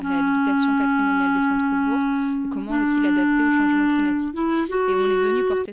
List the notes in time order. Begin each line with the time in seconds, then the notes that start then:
0.00 C#4
2.67 D4
4.33 E4
4.68 F#4